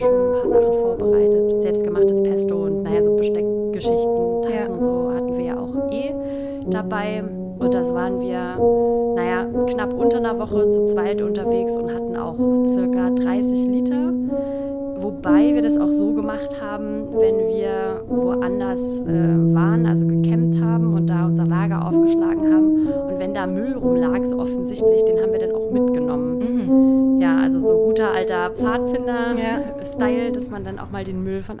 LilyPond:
\new Staff \with { instrumentName = "tuba" } { \time 4/4 \tempo 4 = 63 b8 ais8 gis4 g4 gis4 | ais4 b4 cis'4 fis4 | b4 ais4 b8 ais8 gis4 | ais4 b2 cis'4 |
d'4 cis'4 a4 b4 | e2. e'8 dis'8 | cis'4 b4 a4 b4 | c'4 a4 b4 cis'8 b8 | }